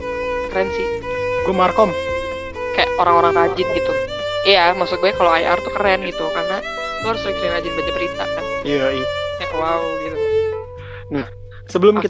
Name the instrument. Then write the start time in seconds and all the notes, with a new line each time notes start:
violin
0.00 B4
0.49 A#4
1.01 B4
1.51 C5
2.53 B4
3.06 G4
3.57 C5
4.07 D5
4.59 C5
6.11 D5
6.61 E5
7.13 D5
7.63 C#5
8.14 D5
8.38 C#5
8.66 D5
9.40 C#5
9.51 B4
9.66 C#5
10.13 A4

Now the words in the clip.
keren sih. Gue markom. Kayak orang-orang rajin gitu. Iya maksud gue kalau IR tuh keren gitu karena lo harus sering-sering rajin baca berita kan. Iya iya. Kayak wow gitu. Sebelum oke.